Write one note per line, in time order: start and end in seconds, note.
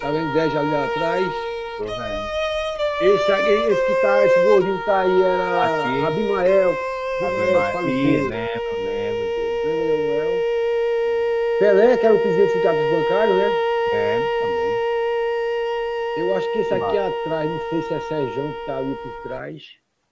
0.00 1.83 A#4
1.87 2.78 D#5
2.78 3.70 D5
3.70 4.60 C5
4.60 6.44 A#4
6.47 8.31 C5
8.32 19.39 A#4